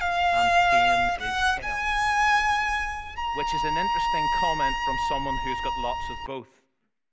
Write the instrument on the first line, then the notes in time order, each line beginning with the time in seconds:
violin
0.00 F5
1.19 F#5
1.62 G#5
3.15 A#5